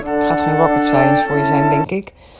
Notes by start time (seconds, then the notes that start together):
0.00 D3 D4 A4 F#5
0.66 D4
0.96 G5
1.24 C#4 E4 A5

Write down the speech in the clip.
gaat geen rocket science voor je zijn, denk ik.